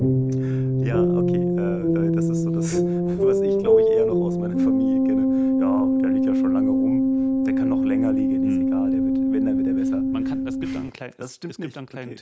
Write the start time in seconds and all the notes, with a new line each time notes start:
0.00 C3
0.92 F3
1.80 E3
2.72 F3
3.18 G3
3.64 A3
4.09 F3
4.52 C4